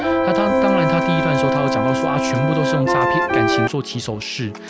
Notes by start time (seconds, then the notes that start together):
0.00 E4 C5 G5
0.48 C4
2.85 F4 A5
3.28 E4 G4 G5
3.49 D5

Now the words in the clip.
那当当然，他第一段的时候，他有讲到说啊，全部都是用诈骗感情做起手式，